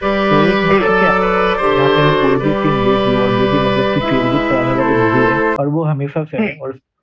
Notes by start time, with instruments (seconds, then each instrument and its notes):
0.01 bassoon G3, clarinet G4, oboe B4, flute D5
0.78 bassoon F#3, oboe A4, clarinet A4
1.21 oboe B4
1.57 bassoon D3, clarinet G4, oboe C5
1.98 clarinet F#4
2.39 bassoon G3, clarinet G4, oboe B4
4.00 bassoon G#3, clarinet E4, flute E5
4.76 bassoon A3, oboe A4, flute C5